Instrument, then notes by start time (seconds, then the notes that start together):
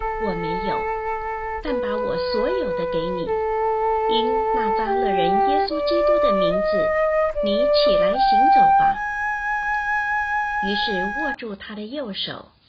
flute
0.00 A4
1.64 B4
3.26 A4
4.86 G4
5.69 D5
6.50 D#5
7.34 D5
8.13 G5
8.93 G#5